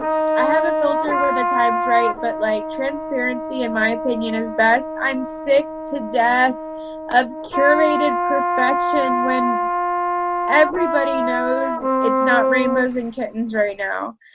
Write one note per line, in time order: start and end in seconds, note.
0.00 1.07 D#4
1.09 2.15 F4
2.15 7.50 D#4
7.51 10.73 F4
10.74 11.80 E4
11.80 12.87 C4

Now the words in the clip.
I have a filter where the time's right, but like transparency, in my opinion, is best. I'm sick to death of curated perfection when everybody knows it's not rainbows and kittens right now.